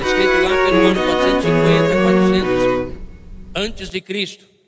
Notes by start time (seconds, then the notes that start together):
0.00 D#4 F#4 B4 F#5
0.25 E4
0.47 F#4 A#4 C#5
0.70 F#3 E4 G#4
0.93 B3 D#4 F#4 D#5
1.18 C#4
1.41 E3 B3 G#4 C#5
1.69 A#3
1.82 G#3
1.91 F#3 A#3 F#4
2.41 B2 D#4 B4